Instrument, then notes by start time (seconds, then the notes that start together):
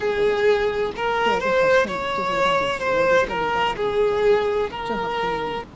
violin
0.00 G#4
0.95 A#4
1.40 C5
1.87 C#5
2.79 C5
3.28 A#4
3.76 G#4
4.70 A#4